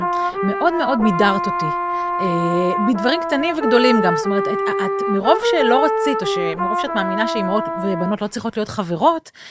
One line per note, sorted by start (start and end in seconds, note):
0.00 0.33 F4
0.33 0.66 G4
0.67 0.99 E4
1.01 2.93 F4
2.93 3.59 E4
3.60 4.23 A4
4.23 5.21 G4
5.24 5.40 A4
5.41 5.57 A#4
5.57 6.22 A4
6.22 6.54 G4
6.58 6.86 F4
6.86 8.17 E4